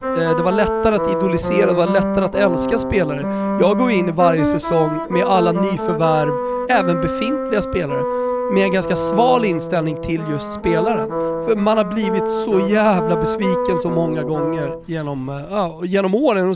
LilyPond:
\new Staff \with { instrumentName = "bassoon" } { \time 4/4 \tempo 4 = 130 c'8 b8 a4 e4 f4 | g4 c2 g4~ | g4 c'8 d'8 e'4 b8 a8 | g8 a8 b4. c'4.~ |
c'4 b2 e4~ | e2 gis4 a4 | e4 gis4 a4 e8 gis8 | a4 b4 b,4 e4 | }